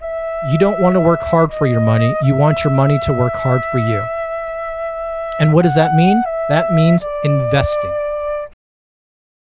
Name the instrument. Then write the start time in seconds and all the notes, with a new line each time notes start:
flute
0.00 E5
1.48 D#5
2.22 E5
5.57 F#5
6.25 E5
7.00 D5